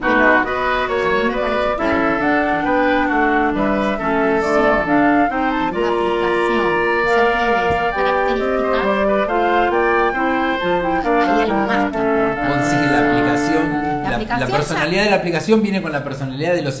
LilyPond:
<<
  \new Staff \with { instrumentName = "flute" } { \time 4/4 \tempo 4 = 136 b'4 dis''4 cis''4 d''4 | e''4 fis''4 g''4 fis''4 | e''2 d''4 f''4 | g''8 a''8 ais''2. |
f''2 g''4 dis''4 | d''4 f''4 g''2 | a''8 g''8 f''4 g''8 f''8 e''4 | f''2. fis''4 | }
  \new Staff \with { instrumentName = "oboe" } { \time 4/4 fis'4 b'4 cis''4 b'4 | a'2 b'4 fis'4 | b'4 a'2. | c''4 d''2.~ |
d''2.~ d''8 c''8~ | c''8 b'8 c''4 d''4 c''4~ | c''4 d''8 c''8 ais'4 a'4~ | a'1 | }
  \new Staff \with { instrumentName = "clarinet" } { \time 4/4 dis'4 fis'2. | e'4 d'2.~ | d'4 cis'4 a4 d'4 | dis'4 f'2. |
ais'2 g'2~ | g'4 f'2 e'4 | f'8 e'8 d'4 e'8 d'8 cis'4 | d'1 | }
  \new Staff \with { instrumentName = "bassoon" } { \time 4/4 b,4 b4 ais4 b4 | cis'4 d'4 b4 a4 | g4 a4 d4 d'4 | c'4 ais2.~ |
ais2 b4 c'4 | g4 a4 ais4 c'4 | f4 ais8 a8 g4 a4 | d1 | }
>>